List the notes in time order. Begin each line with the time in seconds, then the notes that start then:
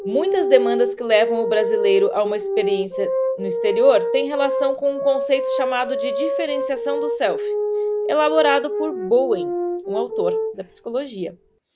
0.00 G4
0.97 A#4
2.17 G#4
2.39 G4
2.90 C5
3.37 A#4
4.30 C5
4.82 C#5
5.30 C5
5.78 C#5
6.47 C5
6.72 A#4
7.21 G#4
8.17 A#4
8.65 G#4
8.88 F#4
9.13 F4
9.83 G4
10.08 A4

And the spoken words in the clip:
Muitas demandas que levam o brasileiro a uma experiência no exterior têm relação com um conceito chamado de diferenciação do self, elaborado por Bowen, um autor da psicologia.